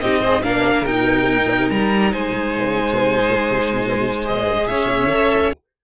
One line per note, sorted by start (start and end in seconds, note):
0.00 0.42 C4
0.00 0.23 D#4
0.00 0.20 G4
0.00 0.42 D#5
0.20 0.42 G#4
0.20 0.41 C5
0.42 0.85 A#3
0.42 0.84 D4
0.42 2.12 A#4
0.42 0.85 F5
0.85 1.70 D#4
0.85 4.24 D#4
0.85 1.70 G5
1.70 2.13 G3
1.70 2.12 A#5
2.12 4.69 G#3
2.12 4.67 C5
2.12 4.25 G#5
4.24 5.10 G#4
4.24 4.67 D#5
4.67 5.53 C#4
4.67 5.53 C#5
4.67 5.52 E5
5.11 5.53 A4